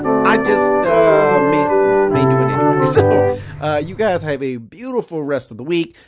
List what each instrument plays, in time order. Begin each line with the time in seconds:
0.00 trombone A3, tuba C4, horn F#4, trumpet D5
0.43 tuba B3, trombone D4, horn G4
0.85 tuba A3, trombone E4, horn A4, trumpet C5
1.06 tuba G3
1.27 tuba F#3, trombone D4
1.68 tuba G3, horn G4, trumpet B4
2.09 tuba C3, trombone E4, trumpet A4
2.54 tuba D3, trombone D4, horn F#4
2.76 trombone C4
2.93 tuba G2, trombone B3, horn D4, trumpet G4